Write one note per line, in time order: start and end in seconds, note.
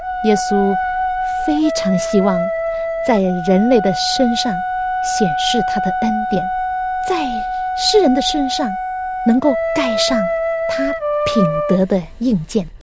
0.00 1.60 F#5
1.61 3.21 E5
3.22 9.40 F#5
9.40 11.00 E5
11.00 11.80 D5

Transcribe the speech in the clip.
耶稣非常希望在人类的身上显示他的恩典，在。世人的身上能够盖上他品德的印鉴，